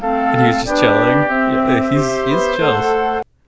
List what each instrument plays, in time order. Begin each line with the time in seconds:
0.00 bassoon A3, clarinet C4, oboe A4, flute F5
0.65 bassoon B3, clarinet D4, oboe G4, flute D5
1.28 bassoon C4, clarinet C4, flute E5
1.92 clarinet G4, oboe C5
2.28 bassoon B3
2.58 bassoon A3, clarinet A4, flute F#5